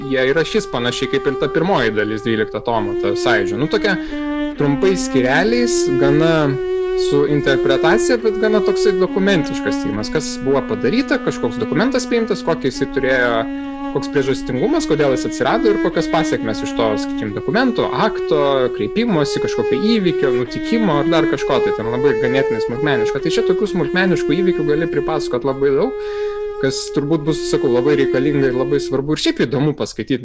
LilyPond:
\new Staff \with { instrumentName = "viola" } { \time 4/4 \tempo 4 = 66 g'2. f'4 | dis'8 d'8 c'4 f'4 fis'4 | f'4 fis'4 cis'4 b4~ | b2 cis'2 |
dis'4 e'8 dis'8 cis'4 fis'4~ | fis'4 gis'4 fis'8 dis'8 e'8 gis'8 | a'4 gis'8 fis'8 f'2 | gis'2 f'2 | }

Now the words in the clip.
jie įrašys panašiai kaip ir ta pirmoji dalis 12 tomo, ta sąidžio. Nu, tokia trumpai skireliais, gana su interpretacija, bet gana toksai dokumentiškas tyrimas, kas buvo padaryta, kažkoks dokumentas priimtas, kokį jisai turėjo uh, koks priežastingumas, kodėl jis atsirado ir kokias pasiekmes iš to, sakykime, dokumento, akto, kreipimosi, kažkokio įvykio, nutikimo ar dar kažko, tai ten labai ganėtinai smulkmeniška. Tai čia tokių smulkmeniškų įvykių gali pripasakot labai daug kas turbūt bus, sakau, labai reikalinga ir labai svarbu ir šiaip įdomu paskaityti,